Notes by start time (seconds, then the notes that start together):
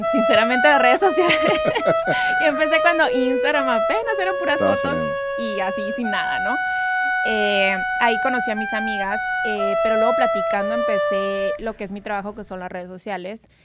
0.00 E5
0.50 F#5
0.72 E5
0.99 D#5
1.78 E5
2.03 F#5
2.50 D#5
3.03 B4
3.52 E5
4.02 C#5
6.02 F#5
8.54 G5
9.08 F#5
9.57 E5
10.57 D5